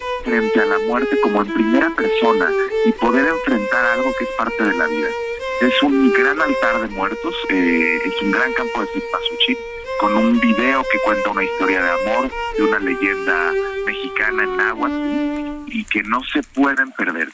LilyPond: \new Staff \with { instrumentName = "violin" } { \time 4/4 \tempo 4 = 122 b'8 a'4. gis'4 e'4 | a'4 g'8 a'8 b'4 c''4~ | c''4 ais'2 c''4 | g'4 c''4 ais'2~ |
ais'1 | c''4 cis''4 c''4 ais'4 | c''4 ais'8 a'8 g'2~ | g'4 fis'4 d'2 | }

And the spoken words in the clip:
frente a la muerte como en primera persona y poder enfrentar algo que es parte de la vida. Es un gran altar de muertos, eh, es un gran campo de cempasúchil, con un video que cuenta una historia de amor, de una leyenda mexicana en náhuatl y que no se pueden perder.